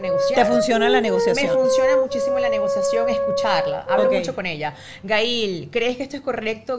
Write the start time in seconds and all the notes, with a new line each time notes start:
0.00 C#5
0.34 D#5
0.70 G#4
1.03 A#4
1.40 C5
2.08 C#5
3.86 C5